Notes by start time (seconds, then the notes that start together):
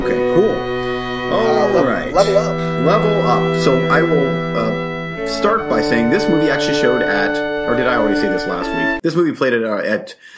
0.00 B2 B3 F#4 D#5
0.40 F#4 B4
2.13 E3 B3 G4 E5
5.14 A3 C#4 A4
5.57 D3 D4 F#5
7.71 D4
8.56 C#4 E4 A5